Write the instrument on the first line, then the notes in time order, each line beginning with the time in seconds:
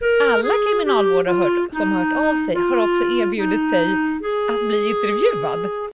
clarinet
0.01 A#4
0.43 G#4
0.85 G4
1.25 F4
1.72 D#4
2.52 F4
3.36 D#4
4.20 G#4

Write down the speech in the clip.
alla kriminalvårdare hört, som hört av sig har också erbjudit sig att bli intervjuad.